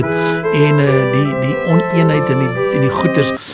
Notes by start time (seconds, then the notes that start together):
0.00 E3 E4 G#4 B4
0.41 A3 A4 C5
0.85 G3 G4 B4 D5
1.24 C4 C5 E5
1.50 B3
1.69 A3 A4
1.91 G3
2.12 F3 D5
2.53 G3 G4 B4
2.94 C4 C5 D#5